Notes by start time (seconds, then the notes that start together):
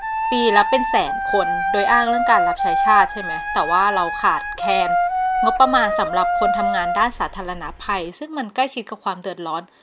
0.00 A5
1.05 G5
2.04 F5
2.57 G5
3.06 G#5
4.57 F5
5.08 F#5
5.60 D#5
6.08 F5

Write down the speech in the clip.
ปีละเป็นแสนคน โดยอ้างเรื่องการรับใช้ชาติใช่ไหมแต่ว่าเราขาดแคลนงบประมาณสำหรับคนทำงานด้านสาธารณภัย ซึ่งมันใกล้ชิดกับความเดือดร้อน